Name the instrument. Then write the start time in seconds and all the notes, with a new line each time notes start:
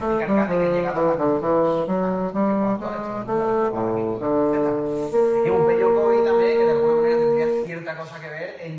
bassoon
0.00 A3
0.27 G3
0.47 F3
0.93 E3
1.17 D3
1.41 E3
1.86 F#3
2.33 G3
2.79 G#3
3.26 A3
3.72 A2
4.19 D3
5.11 A#3